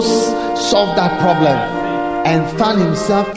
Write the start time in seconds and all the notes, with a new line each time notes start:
0.00 D4 F4 A#4 F5
0.84 D#4 G5
1.69 D4 F4 F5
2.50 G3 G4 D#5
2.93 G#3 C5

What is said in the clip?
s- solved that problem and found himself